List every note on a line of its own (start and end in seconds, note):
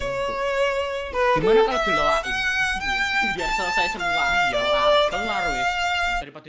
0.00 1.12 C#5
1.12 1.40 B4
1.42 1.70 A4
1.71 2.23 E5
2.23 2.80 F#5
2.80 3.36 G5
3.38 3.95 A5
3.99 4.53 F5
4.53 5.09 D5
5.11 6.22 F5